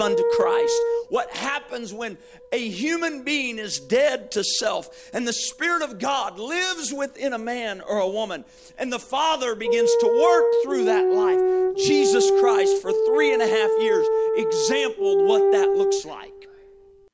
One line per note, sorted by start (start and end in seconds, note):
0.00 1.05 A#4
1.05 9.62 B4
9.64 10.68 A#4
10.68 11.74 F#4
11.74 12.81 G4
12.85 14.97 A4
14.97 16.04 G4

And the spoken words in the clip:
unto Christ. What happens when a human being is dead to self and the Spirit of God lives within a man or a woman, and the Father begins to work through that life Jesus Christ for three and a half years exampled what that looks like.